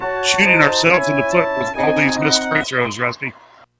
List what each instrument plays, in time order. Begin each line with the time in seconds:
0.00 trombone F#4, tuba F#4, horn C#5, trumpet A5
0.43 trombone D#4, horn C5
0.87 tuba C#4, trombone E4, horn C#5, trumpet G#5
1.31 trumpet A5
1.74 tuba C4, trombone D#4, horn D#5, trumpet G#5
2.20 trumpet F#5